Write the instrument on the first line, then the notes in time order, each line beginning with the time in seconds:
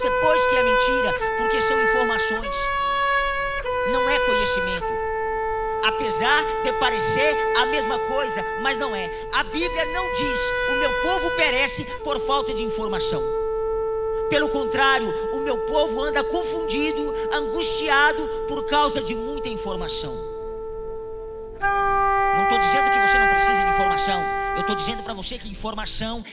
oboe
0.00 B4
1.19 A4
2.42 C#5
3.64 B4
4.80 A4
9.61 B4
11.99 A4
21.60 G4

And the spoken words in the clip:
depois que é mentira, porque são informações, não é conhecimento. Apesar de parecer a mesma coisa, mas não é. A Bíblia não diz: o meu povo perece por falta de informação. Pelo contrário, o meu povo anda confundido, angustiado por causa de muita informação. Não estou dizendo que você não precisa de informação. Eu estou dizendo para você que informação